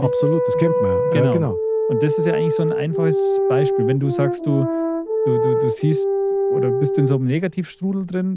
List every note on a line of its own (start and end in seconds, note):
0.00 1.45 B4
1.46 2.89 A4
2.89 3.98 G4
4.02 4.37 F4
4.37 5.05 E4
5.05 5.78 A4
5.79 7.23 G4